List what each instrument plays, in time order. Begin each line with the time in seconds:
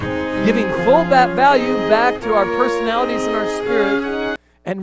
0.00 double bass G#3, horn C4, violin D#4, oboe G#4
0.35 double bass G3
0.75 double bass F3, violin F4
1.10 horn C#4
1.45 double bass C4, horn D#4, violin G#4, oboe D#5
2.20 double bass A#3, horn F4, violin A#4, oboe C#5
2.90 double bass C4, horn D#4, violin G#4, oboe D#5
3.65 double bass C#4, horn C#4, oboe F5
4.03 horn D#4, oboe F#5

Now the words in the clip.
giving full value back to our personalities and our spirit, and